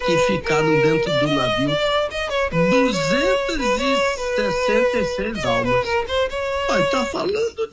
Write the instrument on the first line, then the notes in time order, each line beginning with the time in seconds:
violin
0.00 B4
0.43 A#4
1.05 D5
1.26 D#5
1.67 D5
2.10 D#5
2.29 C#5
2.51 B4
2.92 C#5
3.58 B4
3.78 C#5
4.17 B4
5.34 D#5
5.44 C#5
5.64 B4
5.84 A#4
6.08 C5
6.30 C#5